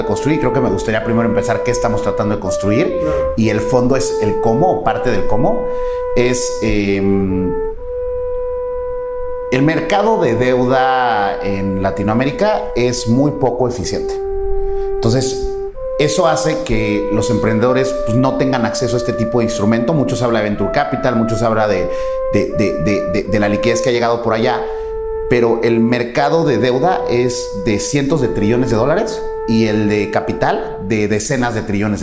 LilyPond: \new Staff \with { instrumentName = "horn" } { \time 4/4 \tempo 4 = 62 a'4 b'4. d''8 c''8 b'8 | a'4 b'2 g'8 a'8 | b'1~ | b'2~ b'16 g'4.~ g'16~ |
g'16 c''4 b'4 d''4.~ d''16~ | d''4~ d''16 e''4 c''4 d''8. | c''8. ais'16 a'2 b'4~ | b'4 a'2. | }